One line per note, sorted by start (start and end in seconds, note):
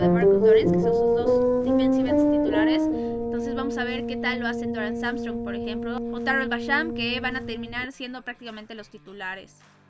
0.00 0.20 F3
0.20 0.40 G3
0.40 0.61 A3
0.64 0.82 F3
0.82 1.24 A#3
1.25 1.66 B3
1.66 2.07 C4
2.07 2.49 D4
2.51 2.90 D#4
2.90 7.85 A#3